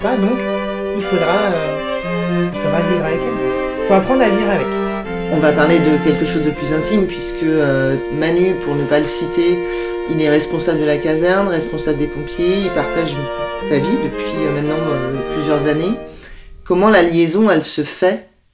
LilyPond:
<<
  \new Staff \with { instrumentName = "violin" } { \time 4/4 \tempo 4 = 119 d''2 f''4 dis''8 d''8 | dis''4 d''4 c''2 | d''4 e''4 f''2~ | f''2 d''2~ |
d''1~ | d''1~ | d''8 dis''8 f''4 d''4 ais'4 | c''4 d''4 dis''2 | }
  \new Staff \with { instrumentName = "violin" } { \time 4/4 b'2 d''4 c''4~ | c''4 b'4 g'4. a'8 | ais'2 a'2~ | a'4 c''4 ais'2~ |
ais'1~ | ais'1~ | ais'4 c''4 ais'2 | gis'8 g'8 f'4 g'2 | }
  \new Staff \with { instrumentName = "viola" } { \time 4/4 g'1 | gis'8 f'8 d'8 dis'16 f'16 dis'2 | f'4 g'4 c'2~ | c'4 f'2.~ |
f'1~ | f'1~ | f'2.~ f'8 dis'8~ | dis'4 ais2. | }
  \new Staff \with { instrumentName = "cello" } { \time 4/4 g2 b4 c'4 | f4 g4 c4 c'4 | ais4 g4 f2~ | f4 a4 ais2~ |
ais1~ | ais1~ | ais4 a4 ais4 g4 | gis4 ais4 dis2 | }
>>